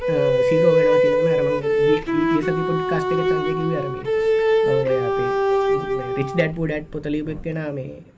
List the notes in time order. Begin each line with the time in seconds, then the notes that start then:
0.00 B4
1.61 A4
2.06 E4
2.41 F#4
4.04 A4
4.87 G4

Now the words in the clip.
සීරෝ වෙන කියලම ඇරම ඊටිය සති පොඩ් කාස්ට එක තන්ජයකිව අරමේ ඔය අපේ රිච් ඩඩ් පුඩට් පොතලිබක් කෙන මේ